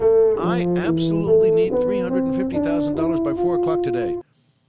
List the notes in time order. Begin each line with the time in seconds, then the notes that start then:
0.00 A3
0.41 F3
0.83 E3
1.25 A3
1.71 B3
2.09 C4
2.53 D4
2.97 E4
3.36 F4